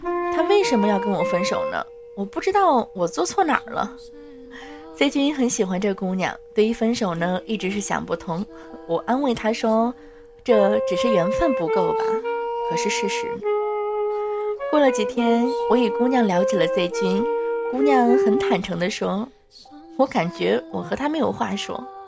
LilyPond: \new Staff \with { instrumentName = "saxophone" } { \time 4/4 \tempo 4 = 103 f'4 ais'4 c''4 ais'4~ | ais'1~ | ais'1~ | ais'1~ |
ais'2 c''2 | a'4 ais'2 gis'4~ | gis'4 cis''8 b'8 ais'2 | c''4 ais'4. gis'8 g'4 | }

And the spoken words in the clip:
他为什么要跟我分手呢？我不知道我做错哪儿了。Z 君很喜欢这姑娘，对于分手呢，一直是想不通。我安慰他说：“这只是缘分不够吧？”可是事实呢？过了几天，我与姑娘聊起了 Z 君，姑娘很坦诚地说：“我感觉我和他没有话说，